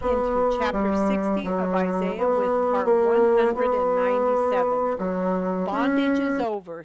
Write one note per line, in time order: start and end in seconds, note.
0.01 0.71 B3
0.71 1.43 G3
1.43 2.14 F#3
2.18 2.84 B3
2.84 3.54 A#3
3.54 4.97 B3
4.98 5.69 F#3
5.71 6.43 C#4